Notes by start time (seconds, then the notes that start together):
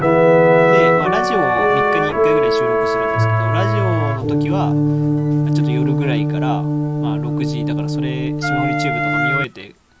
0.00 E3 B3 G#4 E5
1.03 F#3 F#4 A4 D5
1.58 G#3
2.11 A3 E4 C#5
3.15 A2
4.19 D3 D4 F#5
8.41 F5